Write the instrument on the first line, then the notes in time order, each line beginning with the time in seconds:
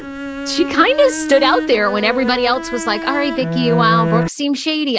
cello
0.00 C#4
0.85 D#4
1.69 B3
2.54 E4
3.41 E3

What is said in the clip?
she kind of stood out there when everybody else was like, all right, Vicki, wow, Brooke seems shady.